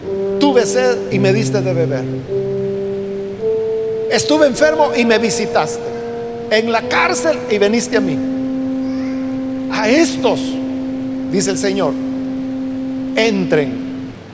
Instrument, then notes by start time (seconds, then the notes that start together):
tuba
0.03 G3
1.11 C3
2.26 G3
3.38 A3
4.56 A#3
6.80 B3
7.90 C4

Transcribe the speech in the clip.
Tuve sed y me diste de beber. Estuve enfermo y me visitaste. En la cárcel y veniste a mí. A estos, dice el Señor, entren